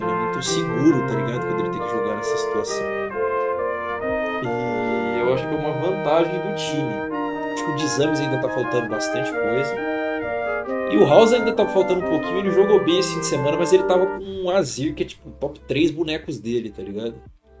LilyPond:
<<
  \new Staff \with { instrumentName = "trumpet" } { \time 4/4 \tempo 4 = 135 c''1 | d''2 dis''4 c''4 | d''4 dis''4 f''2 | g''1 |
ais''4. gis''8 g''4 gis''4 | g''4 f''4 g''4 f''4 | dis''4 f''4 g''8 f''8 dis''4 | d''4 c''2 ais'4 | }
  \new Staff \with { instrumentName = "horn" } { \time 4/4 a'4 g'8 a'8 ais'4 a'4 | ais'2. c''4~ | c''8 ais'4 a'8 ais'2~ | ais'1~ |
ais'2. c''8 d''8 | dis''4 d''4 dis''4 d''4 | c''8. ais'16 a'4 d''4 g'8 a'8 | b'4 c''8 ais'8 a'4 g'4 | }
  \new Staff \with { instrumentName = "trombone" } { \time 4/4 f'4 g'4 f'8 e'8 f'4~ | f'2 g'4 f'4~ | f'4 dis'4 d'2 | dis'1 |
f'8 dis'8 f'4 dis'4. f'8 | g'8 gis'8 ais'2~ ais'8 gis'8 | g'4 f'8 dis'8 d'4 dis'8 f'8 | g'2 d'2 | }
  \new Staff \with { instrumentName = "tuba" } { \time 4/4 f4 e4 c4 f4 | ais4 a4 g4 a4 | ais4 c'4 ais8 gis8 g8. f16 | dis2. dis'4 |
d'2 dis'2~ | dis'4 ais4 dis'4 ais4 | c'4 d'8 c'8 b4 c'4 | f4 e4 fis4 g4 | }
>>